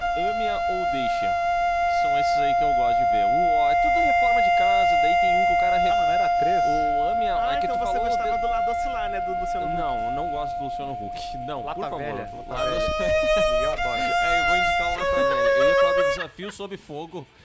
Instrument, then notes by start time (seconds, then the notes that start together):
violin
0.00 F5
12.56 D#5
13.77 F5
14.98 C#5